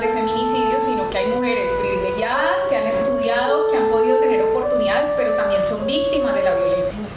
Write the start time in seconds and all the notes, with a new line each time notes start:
0.01 A4
1.15 B4
2.31 C#5
3.46 A4
4.62 D5
5.78 C#5